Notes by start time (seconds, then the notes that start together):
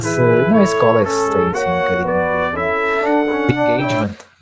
0.00 E3 E4 G#4 B4
0.50 A3 A4 C#5
1.03 C#4 A4
1.26 G#3
1.52 A#3 F#4 C#5 F#5
2.02 B3 B4 D5
2.53 C#4 E4 A4 E5
3.00 D4 F#5
3.31 C#4
3.55 D4 D5
3.79 E4 C#5 G5